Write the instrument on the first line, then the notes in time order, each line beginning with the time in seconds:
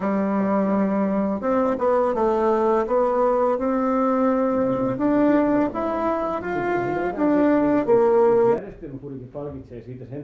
bassoon
0.00 G3
1.41 C4
1.78 B3
2.14 A3
2.86 B3
3.57 C4
4.97 D4
5.73 E4
6.41 F4
7.16 D4
7.86 A#3